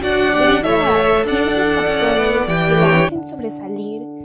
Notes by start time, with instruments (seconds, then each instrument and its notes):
0.00 cello D4, viola F#4, violin D5 F#5
0.31 viola G4
0.62 cello A3, viola A4, violin C#5 E5
1.24 cello D4, violin D5 F#5
1.87 cello C#4
2.17 cello B3
2.47 cello E3, viola G4, violin G5
2.79 violin C#5